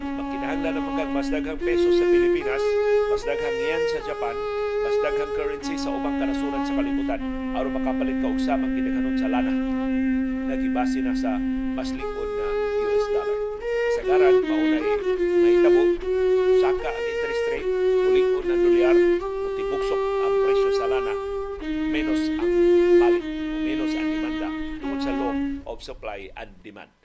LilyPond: \new Staff \with { instrumentName = "viola" } { \time 4/4 \tempo 4 = 75 cis'2 f'4 gis'4 | ais'4 gis'2 cis'4~ | cis'4 c'2.~ | c'2. gis'4~ |
gis'4 ais'8 fis'8 dis'8 gis'16 fis'16 f'4 | fis'4 ais'4 fis'4 f'4 | g'2. dis'4 | f'4 dis'2 cis'4 | }